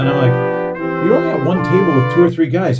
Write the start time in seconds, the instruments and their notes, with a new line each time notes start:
0.00 tuba F3, trombone B3, horn D4, trumpet G4
0.74 tuba E3, trombone C4, horn G4, trumpet C5
1.51 tuba D3, trombone F4, horn A4, trumpet D5
1.95 horn B4